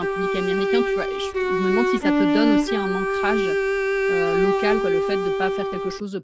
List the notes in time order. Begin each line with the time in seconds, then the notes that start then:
0.01 G4
1.34 F#4
2.01 D4
2.66 G4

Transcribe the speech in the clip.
un public américain, tu vois? Je je me demande si ça te donne aussi un ancrage, local, quoi, le fait de pas faire quelque chose